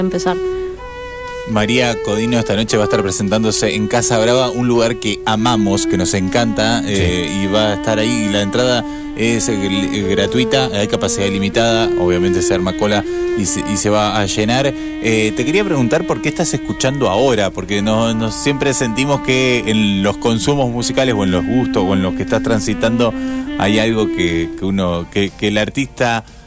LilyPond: \new Staff \with { instrumentName = "viola" } { \time 4/4 \tempo 4 = 78 fis'4 b'4 a'4. g'8 | fis'2. e'4 | cis'4 d'2. | cis'4 a4 ais4 f'4~ |
f'8 dis'8 f'8 d'8 dis'2~ | dis'2. d'4~ | d'2. c'4~ | c'4. b8 c'8 d'8 e'4 | }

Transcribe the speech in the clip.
empezar. María Codino esta noche va a estar presentándose en Casa Brava, un lugar que amamos, que nos encanta, eh, y va a estar ahí. Y la entrada es eh, gl- gratuita, hay capacidad limitada, obviamente se arma cola y se, y se va a llenar. Eh, te quería preguntar por qué estás escuchando ahora, porque no, no- siempre sentimos que en los consumos musicales o en los gustos o en los que estás transitando hay algo que, que uno, que, que el artista